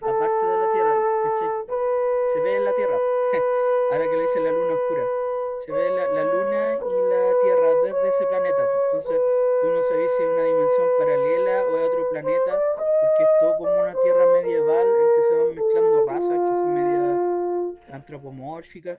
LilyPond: \new Staff \with { instrumentName = "horn" } { \time 4/4 \tempo 4 = 108 a'2. b'4~ | b'1~ | b'2~ b'16 cis''4.~ cis''16~ | cis''16 b'2 cis''4.~ cis''16~ |
cis''16 b'2.~ b'8.~ | b'2 c''8 d''8 dis''4~ | dis''8 d''8 c''4 ais'2 | a'4 f'2. | }